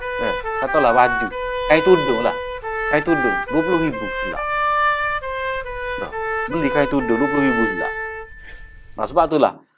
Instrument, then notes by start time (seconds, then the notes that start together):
oboe
0.00 B4
0.43 A4
0.66 G4
0.87 F#4
1.30 B4
2.62 A4
3.06 G4
3.46 B4
3.92 C5
4.35 D5
5.21 C5
5.64 B4
6.11 A4
6.50 B4
6.98 A4